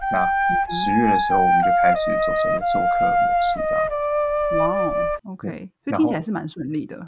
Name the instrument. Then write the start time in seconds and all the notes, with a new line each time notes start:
flute
0.00 G5
0.66 G#5
1.30 G5
1.62 F5
1.94 D#5
2.59 F5
3.56 D#5
3.89 D5